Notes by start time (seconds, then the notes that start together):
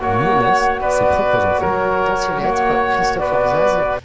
0.00 A#3 F#4 C#5 F#5
0.80 B3 B4 D5
1.59 F#3 A#4 C#5
2.40 A#3 C#5 F#5
3.19 B3 B4 D5